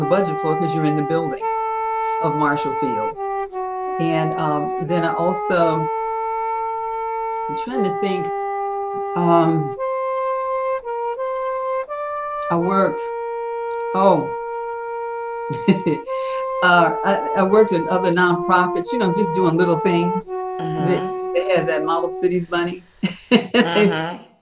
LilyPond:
\new Staff \with { instrumentName = "saxophone" } { \time 4/4 \tempo 4 = 86 g'2 a'2~ | a'8 g'8 fis'2 gis'4 | a'2. g'4~ | g'2 c''4. ais'8 |
c''4 d''4 ais'2~ | ais'2. c''4 | a'4 ais'4 f'4 ais'4 | a'4 fis'2. | }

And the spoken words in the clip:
the budget floor because you're in the building of Marshall Fields. And um, then I also, I'm trying to think, um, I worked, oh, uh, I, I, worked in other nonprofits, you know, just doing little things. Mm-hmm. They, they, had that model cities money. mm-hmm.